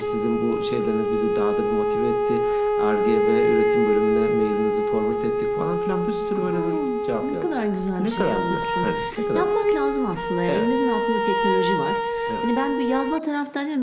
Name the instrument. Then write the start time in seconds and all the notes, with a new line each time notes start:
violin
0.00 G#4
8.10 A#4
9.15 G#4
10.15 A#4